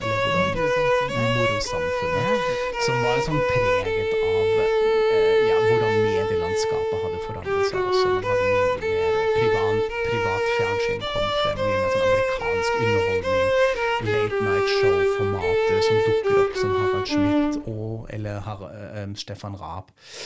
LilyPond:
\new Staff \with { instrumentName = "violin" } { \time 4/4 \tempo 4 = 109 cis''4 b'4 cis''4 b'4~ | b'4 ais'4 b'4 a'4~ | a'1~ | a'4. g'8 fis'4 b'4 |
a'2 ais'2 | d''4 c''4. ais'4. | c''4 ais'8 gis'8 g'2 | a'4. g'8 fis'4 d'4 | }